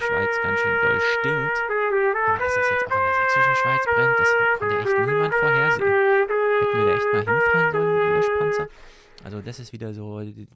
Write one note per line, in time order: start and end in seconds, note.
0.00 1.69 A#4
1.69 1.91 G#4
1.91 2.14 G4
2.14 2.38 A4
2.39 2.88 B4
2.89 3.86 C5
3.86 4.59 A#4
4.60 4.84 G#4
4.85 5.06 G4
5.06 5.30 G#4
5.31 5.79 A#4
5.80 6.28 G4
6.29 7.25 G#4
7.26 7.73 A#4
7.73 8.69 G#4